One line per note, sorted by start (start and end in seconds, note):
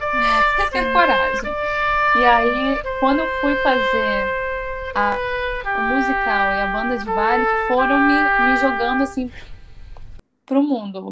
0.00 0.71 D5
0.71 1.42 C5
1.44 2.84 D5
2.84 4.94 C5
4.94 5.64 B4
5.64 7.05 G4
7.06 7.77 A4
7.77 9.18 G4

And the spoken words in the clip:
Nossa, requer sim. coragem. E aí, quando eu fui fazer a, o musical e a banda de baile, que foram me, me jogando assim pro mundo.